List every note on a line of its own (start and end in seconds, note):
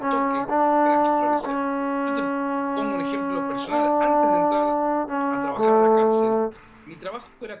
0.00 0.47 C#4
0.49 1.43 D4
1.44 3.68 C#4
3.68 5.07 D4
5.07 5.55 C#4
5.57 6.52 A3